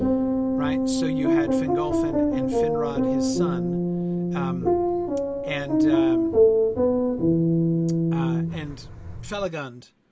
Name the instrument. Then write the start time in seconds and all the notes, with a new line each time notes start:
tuba
0.00 C4
1.24 E4
1.47 C4
1.67 F4
1.89 E4
2.12 D4
2.31 C4
2.52 A#3
2.96 C4
3.34 F3
4.65 F4
5.07 C#4
5.69 D#4
5.90 E4
6.33 A3
6.76 B3
7.19 E3